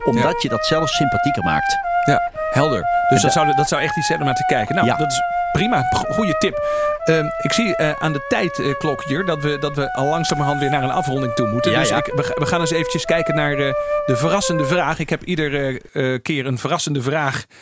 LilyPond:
\new Staff \with { instrumentName = "flute" } { \time 4/4 \tempo 4 = 129 ais'4 dis''4 f''4 g''4 | f''4 dis''4 f''4 g''4 | gis''4 fis''4 f''2 | fis''4 dis''4 d''4 e''4~ |
e''4 cis''2.~ | cis''4 fis''2. | d''2 b'2 | e''4 d''2 c''4 | }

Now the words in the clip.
Omdat je dat zelfs sympathieker maakt. Ja, helder. Dus da- dat zou, dat zou echt iets zijn om naar te kijken. Nou, dat is prima. Goede tip. Ehm, ik zie eh, aan de tijdklok hier dat we, dat we al langzamerhand weer naar een afronding toe moeten. Ja, dus ja. Ik, we, ga- we gaan eens eventjes kijken naar eh, de verrassende vraag. Ik heb iedere eh, keer een verrassende vraag